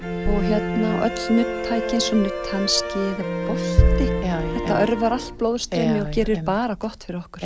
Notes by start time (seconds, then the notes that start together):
0.00 F3 F4 A4 F5
1.07 A3 C5
2.12 A#3 D5
2.67 A#4
3.20 F3 D#4 C5
3.76 A4
4.27 A#2 D4 F4 A#4